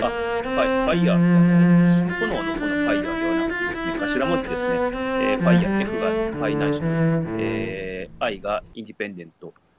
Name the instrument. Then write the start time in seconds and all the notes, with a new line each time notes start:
cello
0.00 A#3
0.44 C4
0.91 F3
2.08 F4
2.34 E4
2.58 D4
3.03 E4
3.50 F4
3.74 E4
3.97 D4
4.20 C4
4.46 B3
4.93 C4
5.39 F3
5.63 G3
5.86 A3
6.33 D3
6.80 E3
7.24 A2